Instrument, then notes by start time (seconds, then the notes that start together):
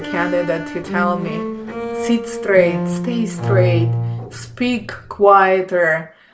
double bass
0.00 D4
0.86 G3
1.26 A3
1.70 A#3
2.55 F3
3.39 A#2